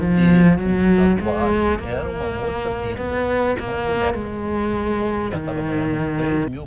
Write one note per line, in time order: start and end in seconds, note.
0.00 0.58 F3
0.58 1.17 F#3
1.20 1.79 G#3
1.79 2.97 A#3
2.97 3.56 B3
3.59 4.13 A#3
4.13 5.31 G#3
5.33 6.48 D#3